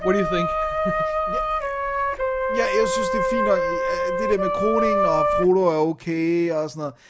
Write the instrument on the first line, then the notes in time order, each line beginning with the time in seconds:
flute
0.00 D#5
1.60 C#5
2.18 C5
4.36 D5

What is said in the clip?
What do you think? Ja, jeg synes, det er fint nok. øh, Det der med kroningen og Frodo er okay og sådan noget.